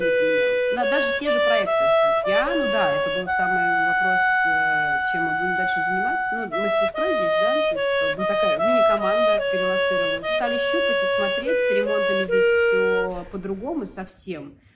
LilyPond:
\new Staff \with { instrumentName = "clarinet" } { \time 4/4 \tempo 4 = 147 b'2 cis''4 d''4 | e''4. d''8 cis''2 | fis''1~ | fis''1 |
e''4 dis''2 cis''4 | dis''4 e''4 dis''4 cis''4~ | cis''4 dis''8 cis''2~ cis''8 | b'4 cis''4 ais'2 | }